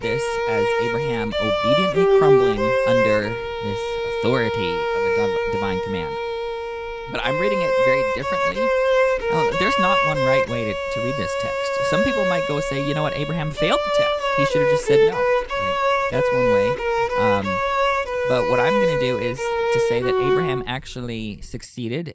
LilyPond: \new Staff \with { instrumentName = "violin" } { \time 4/4 \tempo 4 = 93 ais'2 d''4 g'4 | c''4 ais'2.~ | ais'2.~ ais'16 c''8.~ | c''8. cis''8 c''4 ais'8 cis''4 c''16~ |
c''16 cis''2.~ cis''8.~ | cis''4 d''4 cis''8 b'8 a'8 b'8 | cis''4 b'4 ais'8 b'8 cis''4 | b'2 ais'4 fis'4 | }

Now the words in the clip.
this as Abraham obediently crumbling under this authority of a div- divine command. But I'm reading it very differently. There's not one right way to, to read this text. Some people might go say, you know what, Abraham failed the test. He should have just said no, right? That's one way. Um, but what I'm going to do is to say that Abraham actually succeeded